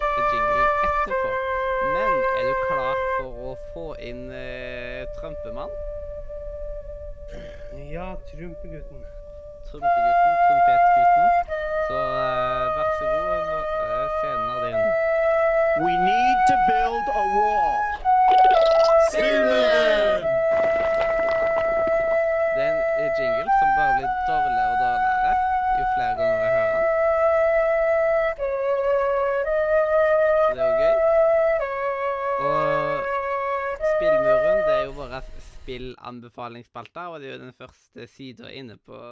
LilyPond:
\new Staff \with { instrumentName = "flute" } { \time 4/4 \tempo 4 = 55 d''4 c''2 d''4~ | d''1~ | d''4 f''4. dis''4.~ | dis''4. e''4 fis''4 gis''8~ |
gis''8 fis''8 e''8 dis''4 e''4.~ | e''4. g''8 fis''2 | e''2 cis''4 dis''4 | e''4 cis''2 dis''4 | }